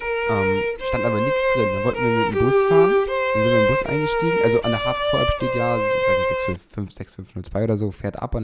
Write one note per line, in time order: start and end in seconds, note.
0.00 0.76 A#4
0.79 1.93 C5
1.93 2.32 A#4
2.33 3.07 G4
3.07 3.84 C5
3.85 4.62 A#4
4.62 5.39 D5
5.39 6.54 C5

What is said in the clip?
Ähm, stand aber nichts drin. Dann wollten wir mit dem Bus fahren. Dann sind wir im Bus eingestiegen. Also an der HVV-App steht ja, weiß nicht, 655, 6502 oder so, fährt ab an